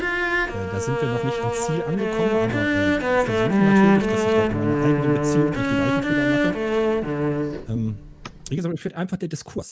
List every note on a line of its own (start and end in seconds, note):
0.00 0.48 F4
0.48 1.98 A#3
1.98 2.48 A3
2.52 3.00 D4
3.00 3.26 B3
3.27 3.50 A3
3.50 4.00 G3
4.00 4.51 A3
4.52 5.53 D3
5.55 6.02 C#4
6.02 6.53 D4
6.53 7.02 A3
7.02 7.53 D3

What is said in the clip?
äh, da sind wir noch nicht am Ziel angekommen, aber äh, versuchen natürlich, dass ich da in meiner eigenen Beziehung nicht die gleichen Fehler mache. Ähm, wie gesagt, mir fehlt einfach der Diskurs.